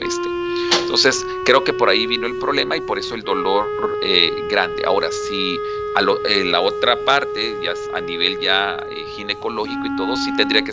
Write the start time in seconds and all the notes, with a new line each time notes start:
0.00 F4
1.06 F#4
3.21 G#4
9.63 C#4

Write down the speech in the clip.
este. Entonces, creo que por ahí vino el problema y por eso el dolor eh, grande. Ahora, si en la otra parte, ya a nivel ya eh, ginecológico y todo, sí tendría que